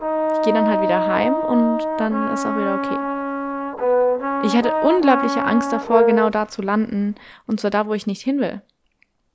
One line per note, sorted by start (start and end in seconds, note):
0.00 2.09 D#4
2.09 3.77 C#4
3.79 4.19 B3
4.19 4.61 C#4
4.62 5.01 D#4
5.01 5.85 C#4
5.89 6.31 A#3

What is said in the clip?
ich gehe dann halt wieder heim und dann ist auch wieder okay. Ich hatte unglaubliche Angst davor, genau da zu landen, und zwar da, wo ich nicht hin will.